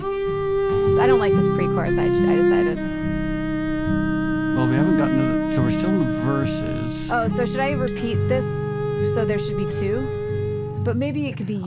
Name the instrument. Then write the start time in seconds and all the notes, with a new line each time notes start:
viola
0.00 G4
1.86 F4
2.74 D#4
7.30 G#4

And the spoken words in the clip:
I don't like this pre chorus, I, I decided. Well, we haven't gotten to the. So we're still in the verses. Oh, so should I repeat this so there should be two? But maybe it could be you.